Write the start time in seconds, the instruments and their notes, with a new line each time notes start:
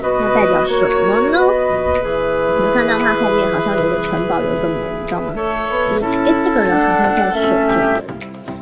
0.00 bassoon B3, clarinet F#4, oboe B4, flute D#5
0.66 bassoon A#3, oboe C#5, flute C#5
1.32 bassoon B3, oboe B4, flute D#5
2.01 bassoon E3, clarinet G#4, flute E5
5.33 bassoon A3, clarinet A4, oboe C#5
5.69 bassoon B3
6.00 bassoon C#4, clarinet E4, oboe A4
6.66 clarinet D4, bassoon D4, flute F#5
7.32 bassoon A3, clarinet C#4, flute E5
7.67 oboe G4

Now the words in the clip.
那代表什么呢？你会看到他后面好像有个城堡，有一个门，你知道吗？就是诶，这个人好像在守着门。